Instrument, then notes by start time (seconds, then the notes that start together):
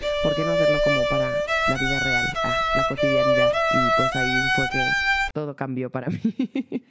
violin
0.02 D5
1.47 E5
1.75 F#5
2.34 E5
2.97 D5
3.53 E5
4.11 F#5
4.70 G5